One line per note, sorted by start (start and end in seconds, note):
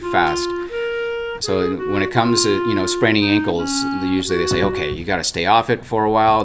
0.00 0.69 F4
0.69 1.40 A#4
1.43 1.76 G#4
1.76 2.11 F#4
2.12 3.17 F4
3.17 3.53 D#4
3.55 4.25 C#4
4.25 4.96 F#4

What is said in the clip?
fast. So when it comes to you know spraining ankles, usually they say, okay, you got to stay off it for a while.